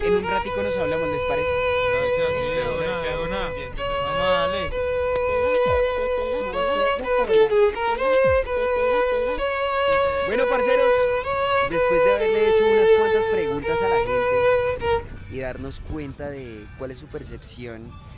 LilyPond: \new Staff \with { instrumentName = "violin" } { \time 4/4 \tempo 4 = 128 gis'8 ais'8 b'2.~ | b'1 | cis''2 b'2~ | b'2 cis''4 b'8 a'8 |
gis'8 ais'8 c''4 b'2 | cis''2 b'2 | cis''4 b'4 a'2~ | a'4 ais'4 b'4. ais'8 | }